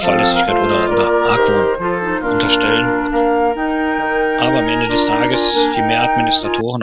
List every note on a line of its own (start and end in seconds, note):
0.00 0.45 F3
0.00 0.47 C4
0.00 0.34 A4
0.00 0.66 F5
0.34 0.45 A#4
0.45 0.89 A3
0.45 1.32 F4
0.45 0.89 C5
0.66 0.87 D#5
0.87 1.34 A#3
0.87 1.77 A#4
0.87 1.31 D5
1.32 1.78 D#3
1.32 1.76 G4
1.32 2.22 C5
1.78 2.20 F3
1.78 2.01 F4
1.78 2.20 A4
2.01 2.23 D#4
2.20 3.08 A#2
2.20 3.54 D4
2.20 3.08 F4
2.20 3.10 A#4
3.10 3.55 A#3
3.10 6.61 A#4
3.10 3.54 F5
3.54 4.86 D#4
3.54 3.97 D#4
3.54 4.64 G5
3.97 4.41 D#3
4.41 4.85 D#4
4.64 4.86 G#5
4.86 5.53 D4
4.86 5.08 F4
4.86 5.30 A#5
5.08 5.30 D#4
5.31 5.52 F4
5.31 5.74 G#5
5.52 5.75 A#3
5.52 5.74 D4
5.74 6.40 D#4
5.74 6.61 D#4
5.74 6.40 G5
6.40 6.61 F4
6.40 6.61 G#5